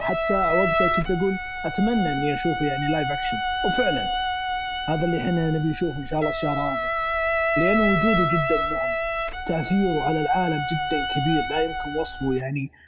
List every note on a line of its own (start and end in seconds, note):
0.00 1.03 E5
1.04 6.20 F#5
6.20 9.31 E5
9.32 12.41 F#5